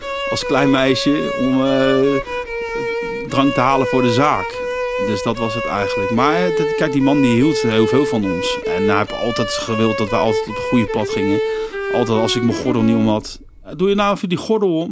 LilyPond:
\new Staff \with { instrumentName = "violin" } { \time 4/4 \tempo 4 = 146 cis''4 b'4 cis''2 | d''4 cis''8 b'8 ais'2 | cis''4 b'4. ais'8 b'4~ | b'4 cis''4 b'4 a'4~ |
a'4 b'4 a'2 | b'4 a'4 d''4. cis''8~ | cis''8 b'8 a'8 b'4 a'16 g'16 a'4~ | a'8 g'4 fis'4 e'16 d'16 cis'4 | }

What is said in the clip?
als klein meisje om drank te halen voor de zaak. Dus dat was het eigenlijk. Maar eh, kijk, die man die hield heel veel van ons. En hij heeft altijd gewild dat wij altijd op het goede pad gingen. Altijd als ik mijn gordel niet om had. "Eh, Doe je nou even die gordel om?